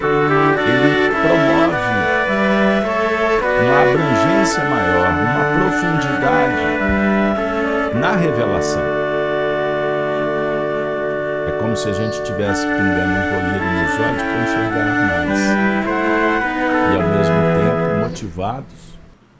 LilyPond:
<<
  \new Staff \with { instrumentName = "clarinet" } { \time 4/4 \tempo 4 = 106 a'4 d''4 e''4 fis''4 | e''2 d''4 e''4 | fis''1 | e''4. d''2~ d''8~ |
d''1~ | d''2 fis''2 | a''4 g''4 fis''4 g''4 | fis''2 e''2 | }
  \new Staff \with { instrumentName = "trumpet" } { \time 4/4 fis'8 g'8 a'2 d''4~ | d''4 cis''4 b'4 a'4~ | a'2. b'4~ | b'4 a'4 fis'2~ |
fis'1~ | fis'2 a'2~ | a'2. b'4 | c''4 b'8 a'8 gis'2 | }
  \new Staff \with { instrumentName = "cello" } { \time 4/4 d'8 e'8 fis'4 e'4 b'4~ | b'4 a'4 fis'4 e'4 | d'1~ | d'4 cis'4 a2~ |
a1~ | a2 d'2 | e'8 d'8 e'4 d'4. e'8~ | e'4 dis'4 b2 | }
  \new Staff \with { instrumentName = "cello" } { \time 4/4 d4 d'4 cis'4 b8 a8 | g4 a4 b4 cis'4 | d'4 d4 d'8 cis'8 b8 a8 | g4 a4 d2~ |
d1~ | d2 d'2 | cis'2 d'4 g4 | a4 b4 e2 | }
>>